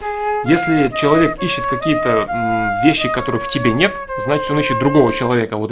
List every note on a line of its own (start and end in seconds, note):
0.01 0.45 G#4
0.45 0.90 F5
0.90 1.36 D#5
1.37 1.80 C#5
1.80 2.26 D#5
2.27 2.95 F5
2.97 3.16 D#5
3.16 4.07 C#5
4.07 5.32 C5